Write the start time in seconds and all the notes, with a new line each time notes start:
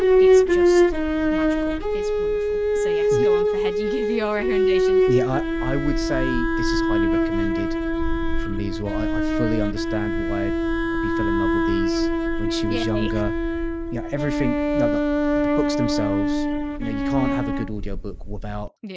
0.00 F#4
0.48 F4
0.91 D#4
1.80 G#4
4.39 F#4
5.31 E4
8.84 D#4
9.74 E4
14.15 D4
16.79 C#4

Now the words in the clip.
It's just magical. It's wonderful. So yes, Ye- go on for head. You give your recommendation. Yeah, I, I would say this is highly recommended from me as well. I, I fully understand why Poppy fell in love with these when she was Yay. younger. Yeah, everything. You know, the, the books themselves. You know, you can't have a good audiobook without Yeah.